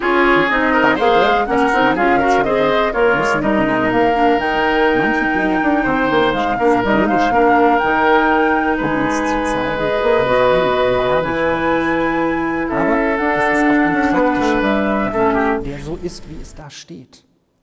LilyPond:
<<
  \new Staff \with { instrumentName = "flute" } { \time 4/4 \tempo 4 = 123 cis''4 dis''4 f''4 fis''4 | f''4 dis''4 cis''4 dis''4 | f''4 g''2.~ | g''4 f''4 dis''8 f''4. |
g''2 gis''2 | dis''2. gis''4~ | gis''2 e''4 fis''4~ | fis''2 e''2 | }
  \new Staff \with { instrumentName = "oboe" } { \time 4/4 gis'4. ais'8 c''4 ais'4 | gis'8 ais'8 c''4 f'4 ais'4~ | ais'1 | c''4. ais'4 c''8 ais'4~ |
ais'2 b'2~ | b'1~ | b'2 a'2~ | a'4 b'2 a'8 g'8 | }
  \new Staff \with { instrumentName = "clarinet" } { \time 4/4 f'4 dis'4 gis'4 cis'8 dis'8 | f'8 fis'8 gis'4 ais'4 dis'4~ | dis'8 d'8 dis'2.~ | dis'4. d'8 dis'4 d'4 |
dis'1 | gis'4 fis'2 e'4~ | e'2. d'4~ | d'2. cis'4 | }
  \new Staff \with { instrumentName = "bassoon" } { \time 4/4 cis'4 c'4 ais8 gis8 ais8 c'8 | cis'4 c'4 ais8 gis8 g8 gis8 | ais4 dis2 dis'8 d'8 | c'8 ais8 gis8 ais8 g8 gis8 ais4 |
dis2 gis2~ | gis8 ais8 b2 e4~ | e2 cis'4 d'4~ | d'8 cis'8 b8 a8 g4 a4 | }
>>